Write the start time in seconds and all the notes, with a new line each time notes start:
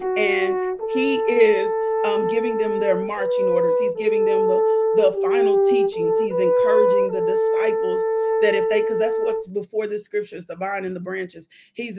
0.00 F#4
0.79 A4
3.17 B4
3.95 A4
5.12 G4
5.91 A4
6.30 B4
7.09 A4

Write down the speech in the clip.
and he is um, giving them their marching orders. He's giving them the the final teachings. He's encouraging the disciples that if they, because that's what's before the scriptures, the vine and the branches, he's